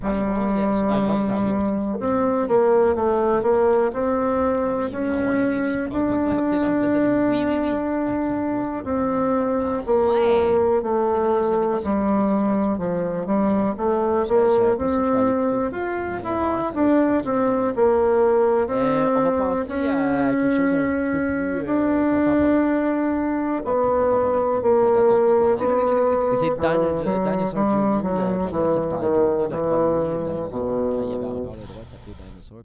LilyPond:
\new Staff \with { instrumentName = "bassoon" } { \time 4/4 \tempo 4 = 61 g2 c'8 ais8 a8 ais8 | c'4 cis'4 d'2~ | d'4 c'4 ais4 a4 | g4 f8 g8 a8 ais8 c'4 |
f'8 e'8 d'8 c'8 ais4 c'4 | cis'2 d'2 | b4 ais4 b4 e8 fis8 | g8 fis8 e8 dis8 e4 b,4 | }